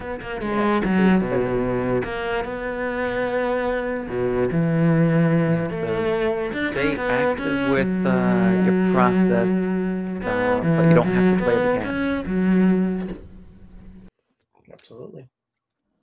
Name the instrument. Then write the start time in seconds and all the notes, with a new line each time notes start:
cello
0.00 B3
0.21 A#3
0.41 G#3
0.84 F#3
1.21 B2
2.04 A#3
2.44 B3
4.09 B2
4.51 E3
5.70 A3
6.52 D4
6.75 C#4
6.96 B3
7.37 C#4
7.76 F#3
10.22 B3
10.62 E3
11.04 F#3
11.39 B3
11.83 C#4
12.26 F#3